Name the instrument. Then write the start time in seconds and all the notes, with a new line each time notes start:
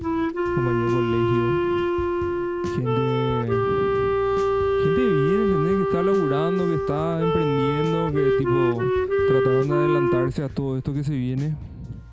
clarinet
0.00 E4
0.33 F4
2.82 A4
3.47 G4
7.18 A4
8.12 G4
8.42 F4
8.76 F#4
9.07 G4
9.66 F4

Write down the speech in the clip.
compañeros de colegio, gente gente bien, ¿entendés? Que está laburando, que está emprendiendo, que tipo trataron de adelantarse a todo esto que se viene